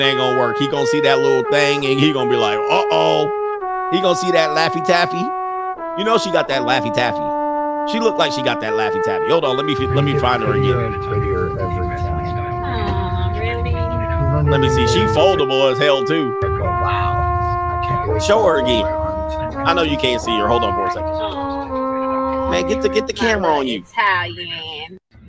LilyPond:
\new Staff \with { instrumentName = "trombone" } { \time 4/4 \tempo 4 = 83 gis'4 ais'4 gis'8 g'8 gis'4~ | gis'4 fis'2. | e'4 d'2. | a'4 g'2. |
f'2. e'4 | a'4 g'2 f'4~ | f'4 dis'2 cis'8 dis'8 | f'4 dis'8 cis'8 c'2 | }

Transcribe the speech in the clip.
ain't gonna work. He gonna see that little thing and he gonna be like, uh oh. He gonna see that laffy taffy. You know she got that laffy taffy. She looked like she got that laffy taffy. Hold on, let me let me find her again. prettier every time. Aw, really? Let me see. She foldable as hell too. But wow, I can't wait. Show her again. my arm tonight. I know you can't see her. Hold on for a second. Aw. Man, get the get the camera on you. Italian.